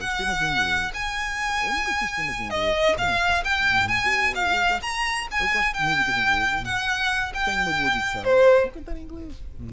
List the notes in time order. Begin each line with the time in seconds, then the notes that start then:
0.00 F#5
0.93 G#5
2.49 D#5
2.98 F5
3.44 G5
3.88 G#5
4.34 F5
4.82 A#5
5.31 G#5
5.73 G5
6.64 F#5
7.34 G5
8.24 C5